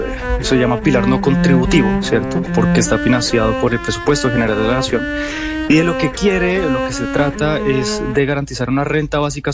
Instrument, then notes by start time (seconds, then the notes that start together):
cello
0.00 C4
0.19 B3
0.42 A3
0.82 G3
1.24 F3
1.64 G3
2.01 C3
2.47 F3
2.84 D4
3.29 C4
3.67 F4
4.09 D4
4.48 C4
4.91 D4
5.31 D#4
5.73 C4
6.15 A#3
6.55 C4
6.91 C#4
7.34 G#3